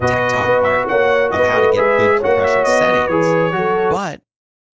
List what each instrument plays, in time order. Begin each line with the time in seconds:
0.00 tuba B2, trombone F#4, horn B4, trumpet D#5
0.44 tuba B3
0.63 trumpet E5
0.87 tuba A#3, horn C#5, trumpet F#5
1.30 tuba B3, horn B4, trumpet D#5
1.54 tuba A3
1.76 tuba G#3, trombone G#4, trumpet E5
2.17 trombone F#4, horn C#5
2.23 tuba A#3, trumpet F#5
2.43 trumpet E5
2.63 tuba B3, trumpet D#5
2.86 horn B4
3.07 tuba E3, trombone G#4, trumpet C#5
3.52 tuba F#3, trombone F#4, horn A4